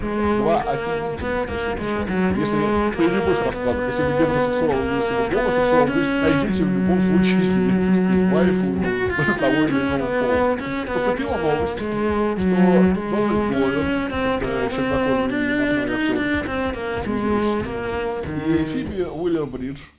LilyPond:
\new Staff \with { instrumentName = "cello" } { \time 4/4 \tempo 4 = 102 gis4 ais4 b8 ais8 gis8 fis8 | gis4 ais4 b2 | ais4 b4 cis'4 fis4~ | fis2. fis'8 f'8 |
dis'8 cis'8 b4 cis'8 b8 ais4 | gis4 fis4 gis4 cis'4 | c'8 ais8 c'4 d'4 dis'8 d'8 | c'8 ais8 gis4 ais4 dis4 | }